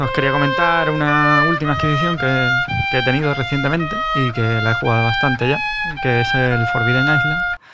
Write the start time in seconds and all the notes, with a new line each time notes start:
0.01 C5
1.05 D5
1.63 D#5
2.17 F5
2.68 G5
3.22 F5
3.78 D#5
4.33 F5
4.84 G5
5.39 G#5
5.96 G5
6.50 F5